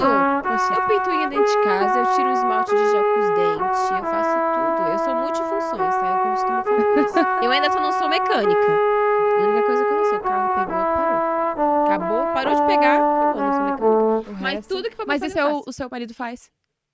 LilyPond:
\new Staff \with { instrumentName = "trombone" } { \time 4/4 \tempo 4 = 135 cis'4 fis'2 gis'4 | fis'2 gis'2 | fis'4 e'2.~ | e'4 fis'2 gis'4 |
fis'2. gis'4~ | gis'2. fis'4 | e'2 d'4 e'4 | d'2 cis'4 a4 | }